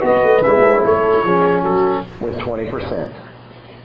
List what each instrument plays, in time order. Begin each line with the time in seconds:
0.00 tuba B3, trombone F#4, horn B4, trumpet D#5
0.23 tuba A3
0.43 tuba G#3, trombone E4, trumpet E5
0.84 tuba A3, horn A4, trumpet C#5
1.23 tuba F3, trombone C#4, horn G#4
1.62 tuba F#3, horn F#4, trumpet A4